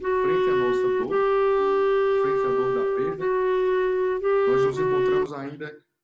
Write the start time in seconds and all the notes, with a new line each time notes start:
0.00 F#4
1.08 G4
3.17 F#4
4.20 G4
4.72 F#4